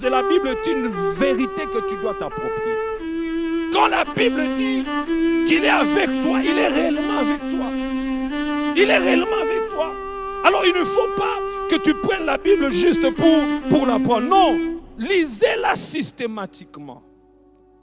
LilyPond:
\new Staff \with { instrumentName = "viola" } { \time 4/4 \tempo 4 = 130 g'4 a'4 g'8 fis'8 g'4~ | g'4 a'4. e'4.~ | e'8. d'16 c'4. d'8 e'4 | d'4 c'4 d'8 c'8 d'4 |
c'2 d'4 c'4 | a'4 g'2.~ | g'2. e'8 f'8 | e'8 d'4 c'4 b8 e'4 | }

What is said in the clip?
de la Bible est une vérité que tu dois t'approprier. Quand la Bible dit qu'il est avec toi, il est réellement avec toi. Il est réellement avec toi. Alors il ne faut pas que tu prennes la Bible juste pour, la prendre. Non, lisez-la systématiquement.